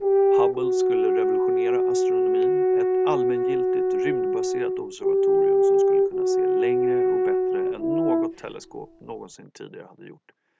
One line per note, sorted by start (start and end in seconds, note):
0.00 0.53 G4
0.53 4.97 F#4
5.01 6.11 G4
6.11 7.78 F#4
7.78 8.34 E4